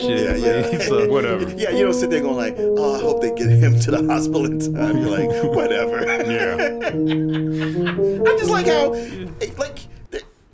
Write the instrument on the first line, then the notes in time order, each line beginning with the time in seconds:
tuba
0.00 B3
0.42 A#3
0.84 G#3
1.27 F#3
1.71 B3
2.56 G#3
3.01 A#3
3.43 A#2
3.87 D#3
4.78 D#4
5.16 A#3
6.89 D#3
7.74 F3
7.96 G3
8.18 A3
8.42 F3
8.62 A#3